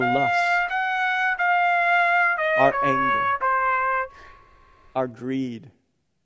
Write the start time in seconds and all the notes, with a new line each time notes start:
0.00 F5
0.69 F#5
1.38 F5
2.37 D#5
2.71 C#5
3.41 C5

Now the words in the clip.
lust, our anger, our greed,